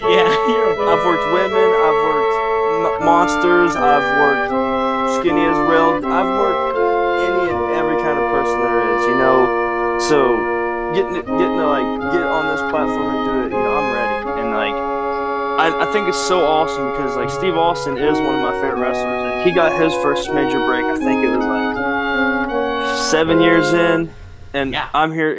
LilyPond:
<<
  \new Staff \with { instrumentName = "oboe" } { \time 4/4 \tempo 4 = 80 e''1 | f''4 g''4 e''4 d''4 | e''4 f''4 d''2~ | d''2. dis''4 |
f''4 dis''4 gis''4 f''4~ | f''1 | fis''4 gis''2 fis''4 | gis''8 fis''8 f''4 fis''4 f''4 | }
  \new Staff \with { instrumentName = "saxophone" } { \time 4/4 cis''4 d''4 cis''2 | d''2 c''4 a'8 b'8 | c''2 ais'2~ | ais'2. gis'4~ |
gis'2 c''4 cis''4~ | cis''2.~ cis''8 b'8 | ais'4 dis''4 cis''8 b'8 ais'4 | gis'2 cis''4 c''4 | }
  \new Staff \with { instrumentName = "saxophone" } { \time 4/4 a'4 b'4 a'2~ | a'4 g'2 f'4 | g'4 f'2.~ | f'2. dis'4 |
cis'4 dis'4 gis'2~ | gis'1 | fis'2 f'4 fis'4 | dis'4 cis'2 f'4 | }
  \new Staff \with { instrumentName = "tuba" } { \time 4/4 a4 gis4 a2 | d'4 b4 c'4 d'4 | c'8 ais8 a4 ais2~ | ais2. c'4 |
cis'4 c'4 gis4 cis'4~ | cis'2. cis4 | dis'8 cis'8 b4 cis'4 dis'4 | c'4 cis'8 c'8 ais4 gis4 | }
>>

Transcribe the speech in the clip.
Yeah, you're okay. I've worked women. I've worked m- monsters. I've worked skinny as rail. I've worked any and every kind of person there is. You know, so getting getting to like get on this platform and do it. You know, I'm ready and like I, I think it's so awesome because like Steve Austin is one of my favorite wrestlers, and he got his first major break. I think it was like seven years in, and yeah. I'm here.